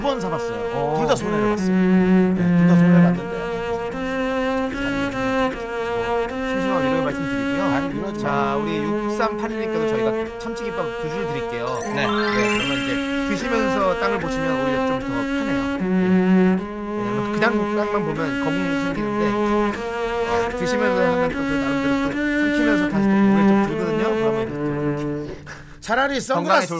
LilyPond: \new Staff \with { instrumentName = "cello" } { \time 4/4 \tempo 4 = 76 ais4. gis8 fis4 f4 | ais4 c'4 cis'8 c'8 ais4 | c'4 cis'4 gis2 | a4 ais2 gis4 |
cis'4 c'8 ais8 c'4 cis'4 | fis4 gis2 cis'4 | gis4 ais4 b4 cis'4 | d'4 g4 a4 d4 | }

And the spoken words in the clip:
번 사봤어요. 어. 둘다 손해를 봤어요. 그렇구나. 네, 둘다 손해를 봤는데 에이, 뭐 상관없어요. 사는 게 중요하지 뭐. 뭐 심심한 위로의 말씀 드리고요. 아니, 위로하지 자, 마요. 우리 6381님께도 저희가 참치김밥 두줄 드릴게요. 네. 네, 그러면 이제 드시면서 땅을 보시면 오히려 좀더 편해요. 예. 왜냐하면 그냥 땅만 보면 거북목 생기는데 또, 어, 드시면서 하면 또 그래 나름대로 또 삼키면서 다시 또 고개를 좀 들거든요. 그러면 이제 또 이렇게 차라리 선글라스